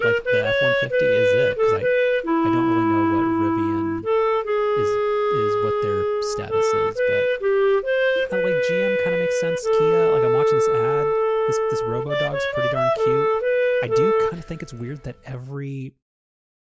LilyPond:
\new Staff \with { instrumentName = "clarinet" } { \time 4/4 \tempo 4 = 134 ais'8 b'8 cis''4 b'4. a'8 | b'4 e'2.~ | e'4 a'4 gis'2~ | gis'2~ gis'8 a'4 b'8~ |
b'8 g'4 c''4 b'4.~ | b'4. a'2~ a'8~ | a'2. d''8 cis''8 | d''8 e''8 a'4 b'4 a'4 | }